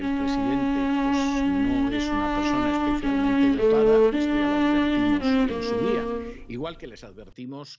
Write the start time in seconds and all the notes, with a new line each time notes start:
0.00 C#4
1.91 D4
3.02 C#4
3.58 A3
4.12 D4
5.20 C4
5.49 A#3